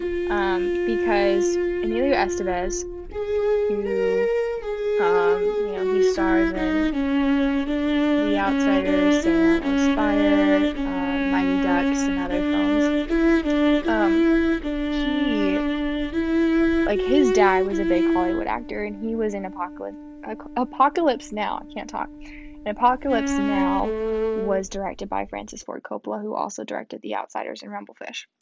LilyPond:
\new Staff \with { instrumentName = "viola" } { \time 4/4 \tempo 4 = 78 f'1 | gis'4 ais'4 gis'4. fis'8 | e'8 dis'8 cis'4 d'4 cis'8 d'8 | e'8 cis'8 d'4 cis'2 |
d'4 e'8 d'8 e'4 d'4~ | d'4 e'4 fis'4 e'4 | d'1~ | d'2 cis'4 a4 | }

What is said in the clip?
um, because Emilio Estevez, who um, you know, he stars in The Outsiders, St. Elmo's Fire, um, Mighty Ducks, and other films. Um, he like his dad was a big Hollywood actor, and he was in Apocalypse Apocalypse Now. I can't talk. And Apocalypse Now was directed by Francis Ford Coppola, who also directed The Outsiders and Rumblefish.